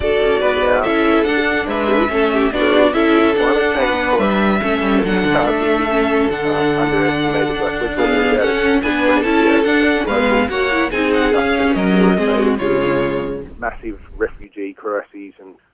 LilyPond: <<
  \new Staff \with { instrumentName = "violin" } { \time 4/4 \tempo 4 = 143 d''2 e''4 fis''4 | e''2 d''4 e''4 | fis''2 e''2 | fis''4 e''2 fis''4~ |
fis''2. f''4 | fis''4 gis''4 a''4 fis''4 | f''4 fis''4 gis''8 fis''8 f''4 | dis''2 cis''2 | }
  \new Staff \with { instrumentName = "violin" } { \time 4/4 a'4 b'4 a'2 | b'4 a'8 g'8 fis'4 a'4~ | a'4 b'2 a'4~ | a'1~ |
a'2. gis'4 | a'4 b'4 a'2 | b'4 cis''4 gis'2 | ais'4 gis'8 fis'8 f'2 | }
  \new Staff \with { instrumentName = "viola" } { \time 4/4 fis'2 e'4 d'4~ | d'4 cis'4 d'4 e'4 | d'2. cis'4 | d'2 cis'4 d'4~ |
d'2. b4 | cis'4 d'4 e'4 d'8. cis'16 | b4 fis'8 e'8 dis'4 cis'4~ | cis'4 c'4 gis2 | }
  \new Staff \with { instrumentName = "cello" } { \time 4/4 d'8 cis'8 b4 cis'4 d'4 | gis4 a4 b4 cis'4 | d'4 b4 g4 a8 g8 | fis8 d8 a2 d4~ |
d2 d'2 | cis'4 b4 cis'4 d'4 | gis4 ais4 c'4 cis'4 | fis4 gis4 cis2 | }
>>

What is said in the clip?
between now and the end of the century. So the climate change costs can hardly be uh, underestimated. Like we're talking about a complete breakdown of global food production and water availability, massive refugee crises, and